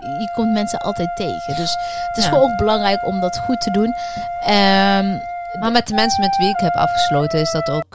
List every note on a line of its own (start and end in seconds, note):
0.00 5.87 F5
5.90 6.54 G5
6.54 7.19 F5
7.19 7.82 E5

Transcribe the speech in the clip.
je komt mensen altijd tegen. Dus het is Ja. gewoon ook belangrijk om dat goed te doen. Ehm, Maar met de mensen met wie ik heb afgesloten is dat ook...